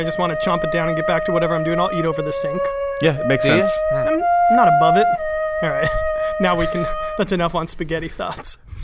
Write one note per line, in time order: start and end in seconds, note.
0.00 2.07 D#5
2.09 3.12 C#5
3.13 4.16 D#5
4.16 5.17 F5
5.17 7.24 D#5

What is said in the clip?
I just want to chomp it down and get back to whatever I'm doing, I'll eat over the sink. Yeah, it makes Do sense. I'm, I'm not above it. All right. Now we can. That's enough on spaghetti thoughts.